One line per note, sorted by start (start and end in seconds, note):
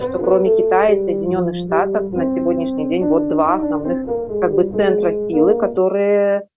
0.00 0.21 C4
0.22 0.43 B3
0.43 0.86 A3
0.86 1.27 G3
1.27 1.69 F3
1.69 2.12 G3
2.15 3.01 C4
3.01 3.43 D4
3.44 3.62 D#4
3.62 3.83 D4
3.84 4.06 C4
4.07 4.28 A#3
4.28 4.49 G#3
4.49 4.71 G3
4.72 5.32 G#3
5.32 5.75 A#3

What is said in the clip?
что кроме Китая и Соединенных Штатов на сегодняшний день вот два основных как бы центра силы, которые...